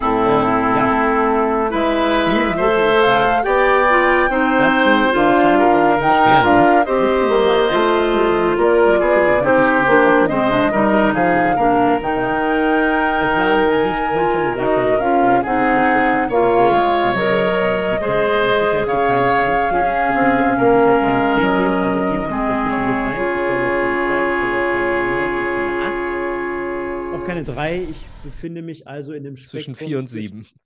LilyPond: <<
  \new Staff \with { instrumentName = "flute" } { \time 4/4 \tempo 4 = 70 a'2 e''4. f''8 | g''2 f''4 g''8 f''8 | dis''2 d''4 c''4 | dis''4 f''4 g''2 |
gis''4 dis''8 f''8 fis''4 f''4 | dis''2 f''2~ | f''4 dis''4. cis''4.~ | cis''1 | }
  \new Staff \with { instrumentName = "oboe" } { \time 4/4 e'2 b'4 c''4 | d''4 c''4. ais'4. | c''2 ais'8 gis'8 g'4 | c''8 ais'8 gis'8 ais'2~ ais'8~ |
ais'2 gis'4 cis''4~ | cis''4 c''4 cis''4 gis'4 | ais'2 gis'2~ | gis'1 | }
  \new Staff \with { instrumentName = "clarinet" } { \time 4/4 c'2 e'4 a'4 | g'8 f'8 dis'4 f'4 dis'8 f'8 | g'4 f'2 dis'8 d'8 | c'16 d'16 dis'4 d'8 dis'2~ |
dis'8 f'8 fis'8 f'8 dis'4 f'4 | ais'4 gis'2 cis'4~ | cis'2 c'4 f'4~ | f'1 | }
  \new Staff \with { instrumentName = "bassoon" } { \time 4/4 a,4 a4 gis4 a4 | b4 c'4 d'4 dis'8 d'8 | c'8 ais8 a4 ais8 b8 c'8 ais8 | gis8 g8 f8 ais8 dis2~ |
dis4 dis'8 cis'8 c'4 ais8 gis8 | fis4 gis4 cis4 cis'8 c'8 | ais8 gis8 fis4 gis4 cis4~ | cis1 | }
>>